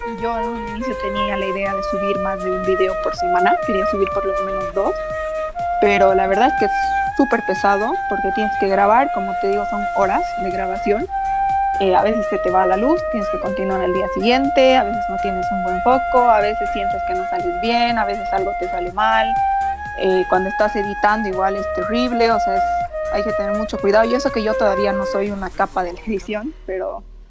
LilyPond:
\new Staff \with { instrumentName = "flute" } { \time 4/4 \tempo 4 = 76 ais'4 c''4 d''4 dis''4 | f''8 dis''8 d''4 dis''4 f''4 | g''4 gis''4 g''4 f''4~ | f''2 g''4 dis''4~ |
dis''4 c''4 f''2~ | f''1 | g''4 gis''2 dis''4 | f''4 dis''4 cis''4 c''4 | }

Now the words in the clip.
Yo en un inicio tenía la idea de subir más de un video por semana, quería subir por lo menos dos, pero la verdad es que es súper pesado porque tienes que grabar, como te digo, son horas de grabación. Eh, a veces se te va la luz, tienes que continuar el día siguiente, a veces no tienes un buen foco, a veces sientes que no sales bien, a veces algo te sale mal. Eh, cuando estás editando igual es terrible, o sea, hay que tener mucho cuidado. Y eso que yo todavía no soy una capa de la edición, pero